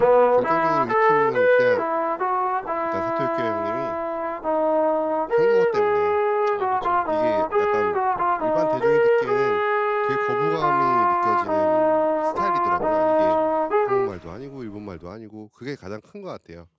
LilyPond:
\new Staff \with { instrumentName = "trombone" } { \time 4/4 \tempo 4 = 136 b4 e'4 a'4 b'4 | e'4 fis'4 e'2~ | e'2 dis'2 | ais'4 gis'2 fis'8 f'8 |
dis'4 gis'4 fis'8 f'8 dis'4 | ais'4 gis'2. | f'2 dis'2 | f'4 dis'2 gis'8 g'8 | }